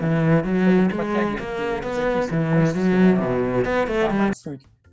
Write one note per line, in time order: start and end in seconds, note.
0.00 0.44 E3
0.44 0.90 F#3
0.92 1.37 G#3
1.39 1.82 A#3
1.82 2.28 B3
2.30 2.74 E3
2.74 3.19 F#3
3.19 3.65 B2
3.65 3.87 B3
3.87 4.10 A3
4.10 4.32 G3